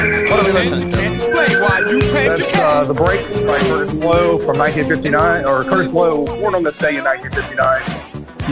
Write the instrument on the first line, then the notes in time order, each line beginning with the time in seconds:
tuba
0.00 G#3
0.30 G3
0.61 F3
1.18 A#3
1.79 G#3
2.38 C#4
2.69 C4
2.94 A#3
3.28 G#3
3.60 G3
3.89 D#3
4.13 G#3
4.44 A#3
4.77 C4
5.04 G#3
5.37 C#4
5.63 C4
5.92 A#3